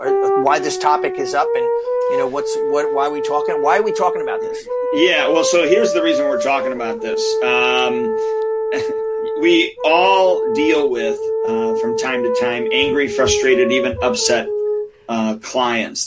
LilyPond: \new Staff \with { instrumentName = "horn" } { \time 4/4 \tempo 4 = 129 g'4 fis'2 ais'4 | b'4 a'2.~ | a'2 b'4 c''4 | d''2 c''8 ais'8 a'4~ |
a'1~ | a'4 b'4 a'4. gis'8 | a'2 b'4 a'4 | gis'4 cis''4 b'8 a'8 gis'4 | }